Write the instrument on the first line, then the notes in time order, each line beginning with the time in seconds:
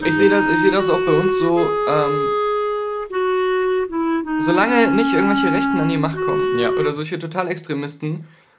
clarinet
0.00 D#4
0.76 F#4
1.54 G#4
3.10 F#4
3.87 E4
4.23 D#4
4.62 C#4
6.13 F#4